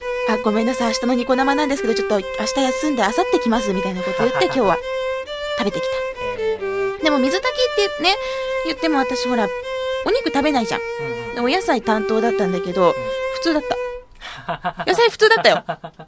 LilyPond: \new Staff \with { instrumentName = "violin" } { \time 4/4 \tempo 4 = 137 b'4 c''2 b'4 | g'4 c''2 b'4 | c''8 b'8 c''4. b'8 c''4 | d''4 c''4 b'8 a'8 g'4 |
c''4 d''4. c''4. | b'2 c''4 ais'4~ | ais'2. g'4~ | g'4 c''2 b'4 | }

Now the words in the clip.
あ、ごめんなさい、明日のニコ生なんですけど、ちょっと明日休んで、明後日来ますみたいなこと言って、今日は食べてきた。えでも水炊きってね、言っても私ほら、お肉食べないじゃん。ーうんうんでお野菜担当だったんだけど、うん普通だった。野菜普通だったよ。